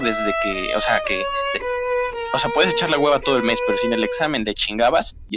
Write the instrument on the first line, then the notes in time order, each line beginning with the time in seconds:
violin
0.00 E5
0.53 D#5
1.06 C#5
1.61 B4
2.12 A#4
3.22 B4